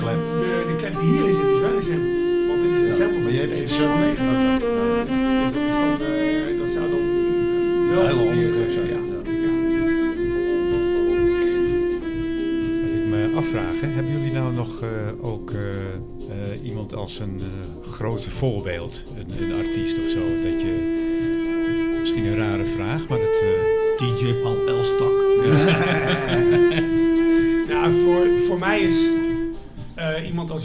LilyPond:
\new Staff \with { instrumentName = "viola" } { \time 4/4 \tempo 4 = 65 ais4 g'4 f'2 | d'8 c'8 ais8 c'8 d'8 dis'8 f'4~ | f'2 e'4 f'4~ | f'4 e'2. |
f'1~ | f'4 e'2.~ | e'4 a'4 g'2~ | g'8 f'8 e'4 f'4 e'4 | }